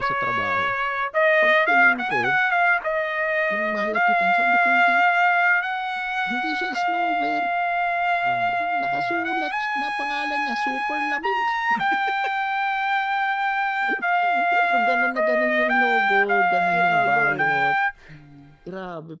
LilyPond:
\new Staff \with { instrumentName = "trumpet" } { \time 4/4 \tempo 4 = 107 cis''2 dis''4 f''8 fis''16 gis''16 | fis''8 f''8 dis''2 f''4~ | f''2 fis''2 | f''1~ |
f''8 fis''8 gis''2. | ais''4 g''2.~ | g''4 f''2 dis''4 | g''4 f''2 g''4 | }